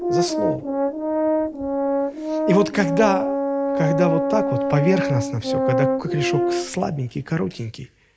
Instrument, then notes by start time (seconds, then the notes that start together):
horn
0.00 F4
0.27 D#4
0.62 C#4
0.90 D#4
1.52 C#4
2.14 D#4
2.70 C#4
5.42 C4
6.06 F4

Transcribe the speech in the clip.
за слово. И вот когда когда вот так вот поверхностно все, когда корешок слабенький, коротенький,